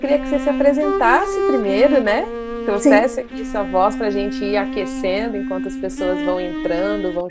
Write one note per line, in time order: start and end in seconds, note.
0.01 0.81 C4
0.81 1.02 G4
1.02 1.22 F4
1.22 1.63 G4
1.65 2.05 C4
2.05 3.28 A#3
3.30 5.97 C4
5.97 6.36 D4
6.36 7.18 D#4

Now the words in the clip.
queria que você se apresentasse primeiro, né? Trouxesse Sim. aqui sua voz para a gente ir aquecendo enquanto as pessoas vão entrando, vão